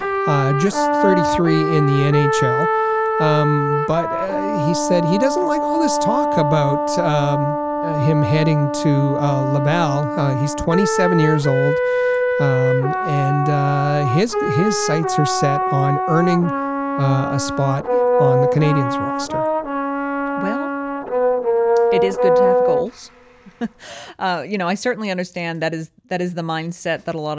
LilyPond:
\new Staff \with { instrumentName = "trombone" } { \time 4/4 \tempo 4 = 84 g'4 d'4 g'4 a'4~ | a'4. e'8 d'2~ | d'1~ | d'2. a'4 |
b'2 fis'2 | gis'4 fis'2 cis'4~ | cis'4 b4 cis'4 dis'8 cis'8~ | cis'4. b8 ais4 b4 | }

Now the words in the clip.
uh, just 33 in the NHL. Um, but uh, he said he doesn't like all this talk about um, uh, him heading to uh, Laval. Uh, he's 27 years old, um, and uh, his his sights are set on earning a spot on the Canadiens roster. Well, it is good to have goals. uh, you know, I certainly understand that is that is the mindset that a lot